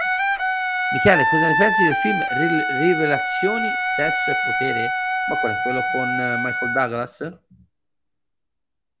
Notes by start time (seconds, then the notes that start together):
0.00 F#5
0.18 G5
0.38 F#5
1.14 A5
1.91 G5
2.29 F#5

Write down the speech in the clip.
Michele, cosa ne pensi del film Rivelazioni, sesso e potere? Ma qual è quello con Michael Douglas?